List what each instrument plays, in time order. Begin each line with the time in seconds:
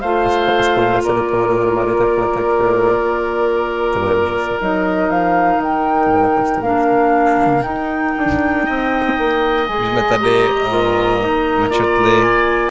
0.00 bassoon A3, clarinet F4, oboe C5, flute F5
1.02 bassoon A#3, oboe A#4, flute D5
4.60 bassoon F#3, clarinet D#4, flute D#5
5.09 bassoon F3, flute F5
5.56 bassoon D#3, flute G5
6.61 bassoon A#3, clarinet D4, flute F5
7.62 bassoon D#4, clarinet D#4, flute G5
8.17 bassoon D4
8.65 bassoon C4, oboe D#5
9.17 bassoon A#3
9.66 bassoon G#3, clarinet G#4, flute G#5
10.19 clarinet G4, flute A#5
10.69 bassoon A#3, clarinet F4
11.19 clarinet D#4
11.69 clarinet F4, oboe D5
12.22 flute G#5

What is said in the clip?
a, spo, a spojíme se do toho dohromady takhle, tak uh, to bude úžasný. To bude naprosto úžasný. Amen. Už jsme tady uh, načetli,